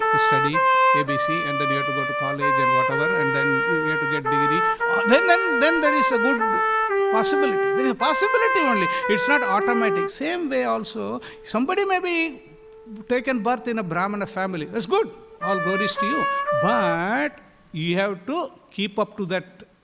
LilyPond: \new Staff \with { instrumentName = "trumpet" } { \time 4/4 \tempo 4 = 113 a'4 c''4 d''2~ | d''8 c''4 ais'2~ ais'8 | a'4 ais'2 c''8 ais'8 | a'4 g'2 c''4~ |
c''4 b'4 g'4 a'4~ | a'1~ | a'1~ | a'4 d''4 cis''4 d''4 | }